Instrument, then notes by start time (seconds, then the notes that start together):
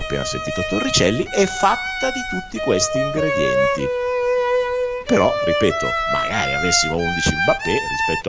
violin
0.00 D#5
1.25 F#5
2.55 D#5
3.17 C#5
3.78 B4
5.06 D5
5.69 E5
6.30 F5
6.98 G5
7.59 A5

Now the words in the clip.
appena sentito Torricelli, è fatta di tutti questi ingredienti. Però, ripeto, magari avessimo 11 Mbappé rispetto